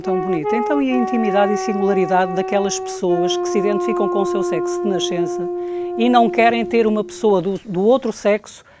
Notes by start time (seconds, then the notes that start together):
0.00 F#4
0.40 G#4
0.86 F#4
3.00 F4